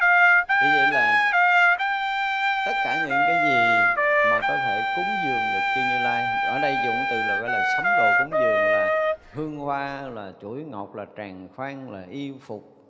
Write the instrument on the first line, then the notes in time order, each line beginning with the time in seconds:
trumpet
0.00 F5
0.48 G5
0.91 G#5
1.32 F5
1.78 G5
3.09 F5
3.96 D5
4.41 G5
7.46 F#5
7.83 F5
8.31 D#5